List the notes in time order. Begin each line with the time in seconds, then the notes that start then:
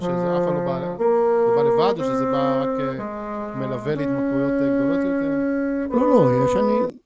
0.00 F3
0.97 A#3
1.97 C4
2.98 G#3
3.93 C#4
5.89 B3